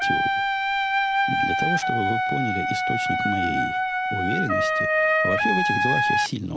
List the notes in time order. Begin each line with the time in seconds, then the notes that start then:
0.00 G5
1.81 F#5
4.49 D#5
5.38 G#5